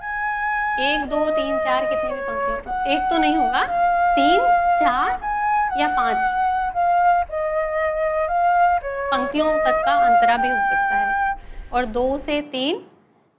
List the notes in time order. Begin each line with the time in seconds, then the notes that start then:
0.00 G#5
1.07 D#5
2.09 C#5
2.65 F#5
3.67 F5
4.91 F#5
5.21 G#5
5.69 F#5
6.73 F5
7.29 D#5
8.28 F5
8.81 C#5
9.36 D#5
9.83 F5
10.35 G5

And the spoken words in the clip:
एक, दो, तीन, चार कितनी भी पंक्तियों को, एक तो नहीं होगा। तीन, चार या पाँच। पंक्तियों तक का अंतरा भी हो सकता है। और दो से तीन